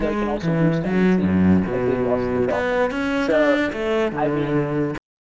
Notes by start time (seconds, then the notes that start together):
0.00 G#3
0.42 E3
0.84 F#3
1.21 F#2
1.67 B2
2.50 B3
2.91 C#4
3.30 D4
3.72 A3
4.12 D3